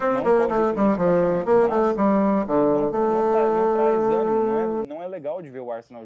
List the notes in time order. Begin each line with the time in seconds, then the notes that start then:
0.00 C4
0.24 A#3
0.49 A3
0.76 G3
0.97 F3
1.45 A#3
1.69 A3
1.96 G3
2.46 D3
2.91 A3